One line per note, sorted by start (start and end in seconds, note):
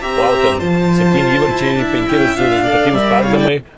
0.00 0.61 C4
0.00 0.58 G4
0.00 0.58 E5
0.00 0.59 A#5
0.58 1.18 F3
0.58 1.75 F4
0.58 1.74 C5
0.58 2.05 A5
1.18 1.47 F4
1.49 1.75 E4
1.75 2.05 D4
1.75 2.36 E4
1.75 2.62 E5
2.07 2.37 C#4
2.07 2.36 G5
2.36 2.92 D4
2.36 2.65 F4
2.36 2.94 F5
2.62 2.94 A4
2.62 3.21 D5
2.92 3.48 G3
2.92 3.25 A#4
2.92 3.22 E5
3.22 3.48 E4
3.22 3.36 C#5
3.22 3.36 F5
3.36 3.48 D5
3.36 3.48 G5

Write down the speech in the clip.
Wow, ten septyni įvarčiai, penki rez- rezultatyvūs perdamai,